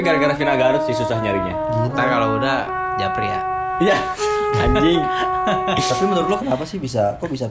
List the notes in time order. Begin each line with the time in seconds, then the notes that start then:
0.00 C#4
0.38 D#4
1.13 E4
1.51 D#4
1.89 C#4
2.65 F#4
4.17 G#4
4.93 F#4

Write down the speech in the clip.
gara-gara Vina Garut sih susah nyarinya Gila. ntar kalau udah japri ya Iya, anjing. Tapi menurut lo kenapa sih bisa kok bisa